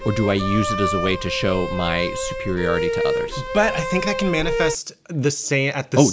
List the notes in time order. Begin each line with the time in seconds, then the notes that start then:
0.00 C5
0.38 D5
1.09 C5
2.56 A#4
3.31 C5
4.43 A#4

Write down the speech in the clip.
or do i use it as a way to show my superiority to others But I think that can manifest the same at the same time.